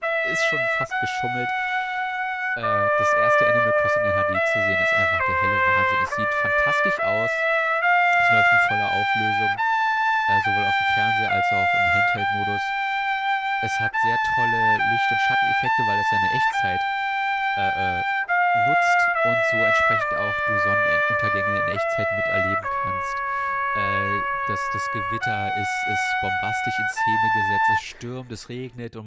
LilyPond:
\new Staff \with { instrumentName = "trumpet" } { \time 4/4 \tempo 4 = 69 e''4 fis''2 d''4~ | d''4 e''4 c''4 d''4 | e''4 f''4 g''4 a''4 | g''4 f''4 g''2 |
a''4 g''4 a''4 g''4~ | g''4 f''4 e''4 d''4~ | d''4 e''4 cis''2~ | cis''4 fis''2 a''4 | }